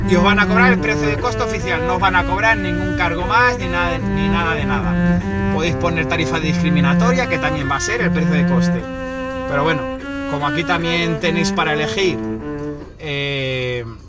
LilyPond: \new Staff \with { instrumentName = "cello" } { \time 4/4 \tempo 4 = 150 g4 fis4 d4 a4 | b4 cis'4 d'2 | b4 c'4 g4 a8 g8 | f4 g4 c2 |
f2 c'4 f'4 | f2 c'2~ | c'4 cis'4 d'8 cis'8 b8 a8 | g4 a4 a,4 d4 | }